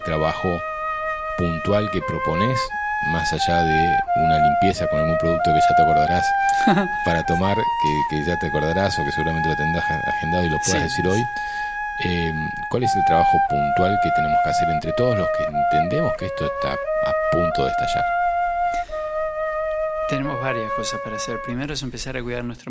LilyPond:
\new Staff \with { instrumentName = "flute" } { \time 4/4 \tempo 4 = 89 dis''2. c''4 | gis''4 g''4 f''4 dis''4 | f''4 g''4 gis''8. g''16 ais''4 | gis''1~ |
gis''2. g''4 | f''2 dis''4 f''8 dis''8 | cis''4 dis''4 f''2 | dis''2 cis''2 | }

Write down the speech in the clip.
trabajo puntual que propones más allá de una limpieza con algún producto que ya te acordarás para tomar, que, que ya te acordarás o que seguramente lo tendrás agendado y lo puedas Sí. decir hoy? Eh, ¿Cuál es el trabajo puntual que tenemos que hacer entre todos los que entendemos que esto está a punto de estallar? Tenemos varias cosas para hacer. Primero es empezar a cuidar nuestra